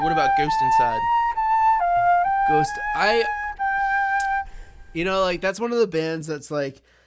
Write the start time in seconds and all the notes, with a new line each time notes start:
0.00 G5
0.46 A5
0.88 A#5
1.35 A5
1.79 F5
2.23 G5
2.65 G#5
3.58 G5